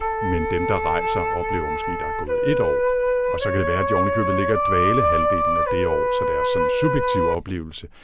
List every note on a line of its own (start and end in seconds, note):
0.00 2.26 A4
2.26 3.40 B4
3.40 4.53 C#5
4.53 5.66 D5
5.66 7.35 B4